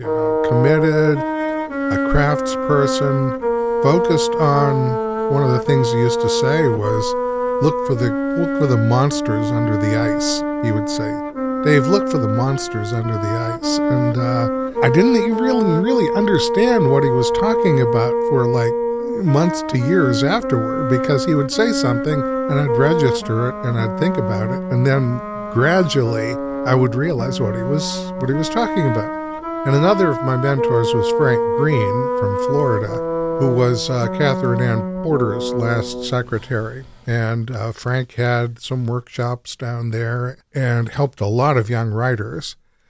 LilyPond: \new Staff \with { instrumentName = "bassoon" } { \time 4/4 \tempo 4 = 53 dis4 dis'8 cis'8 c'4 ais4 | a4 ais4 b4 cis'4 | d'2 c'4 f'8 e'8 | d'8 c'8 ais8 a8 ais2~ |
ais4 dis'8 cis'8 c'4 cis'8 c'8 | ais8 gis8 fis4 gis4 cis4 | fis4 dis'4 e'4 ais4 | b4 e4 fis4 b,4 | }